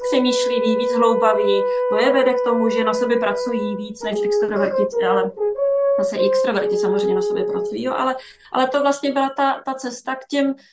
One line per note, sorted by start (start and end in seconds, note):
0.00 3.98 B4
4.00 4.10 A#4
4.11 4.52 G#4
4.54 4.70 C#5
4.70 4.91 C5
4.93 5.33 A#4
5.36 5.55 G#4
5.55 6.15 C#5
6.15 6.56 C5
6.56 7.78 G#4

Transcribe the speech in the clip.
přemýšliví, víc hloubaví, to je vede k tomu, že na sobě pracují víc než extroverti, ale zase i extroverti samozřejmě na sobě pracují, jo, ale, ale to vlastně byla ta, ta cesta k těm,